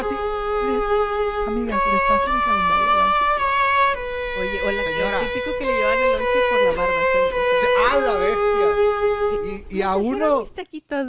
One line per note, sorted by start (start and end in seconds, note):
0.00 1.68 G#4
1.71 2.27 C#5
2.27 3.38 D5
3.38 3.94 C#5
3.94 5.63 B4
5.63 6.18 C5
6.18 6.74 B4
6.76 7.31 C5
7.31 7.87 B4
7.88 9.56 G#4